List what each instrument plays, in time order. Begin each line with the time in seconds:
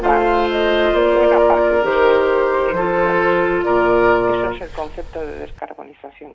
0.00 bassoon A3, clarinet F4, oboe C5, flute F5
0.50 flute D#5
0.93 bassoon A#3, flute D5
1.38 oboe A#4
1.82 bassoon D#3, clarinet G4, flute C5
2.72 bassoon F3, clarinet F4, oboe A4
3.62 bassoon A#2, oboe A#4, flute D5